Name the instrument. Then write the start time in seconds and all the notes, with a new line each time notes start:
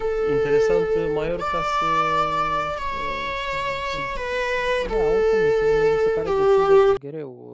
viola
0.00 A4
1.39 D5
2.78 C#5
4.16 B4
4.89 A4
6.26 G4